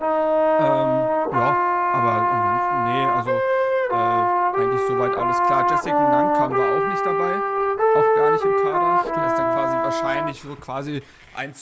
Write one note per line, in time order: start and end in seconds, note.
0.00 1.29 D#4
1.32 3.26 F4
3.26 3.89 C5
3.89 4.53 F4
4.53 5.18 G4
5.19 5.84 F4
5.84 6.49 D4
6.51 7.78 G4
7.78 8.40 A4
8.40 8.72 G4
8.72 9.05 F4
9.06 10.35 E4